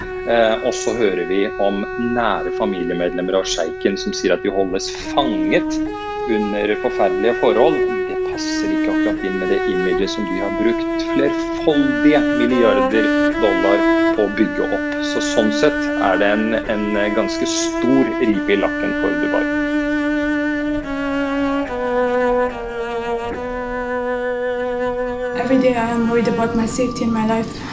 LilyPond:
\new Staff \with { instrumentName = "cello" } { \time 4/4 \tempo 4 = 72 fis'1~ | fis'2 dis'4 gis'4 | fis'2 dis'4 fis'4 | e'2 d'4 c'8 d'8 |
e'4 d'2. | e'2 d'2~ | d'4 cis'4 b4 ais4 | b2. ais4 | }